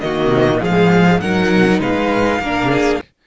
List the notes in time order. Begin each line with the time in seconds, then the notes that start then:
0.00 D#3 A#3 F#4 D#5
0.60 F3 G#3 G#4 F5
1.20 F#3 D#4 A#4 F#5
1.79 G#3 B4 F5
2.39 A#3 D4 A#4
2.71 G#4